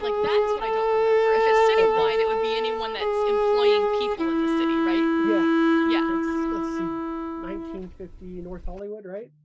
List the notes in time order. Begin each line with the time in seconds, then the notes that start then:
0.00 G#4
0.59 A4
2.98 G#4
4.18 E4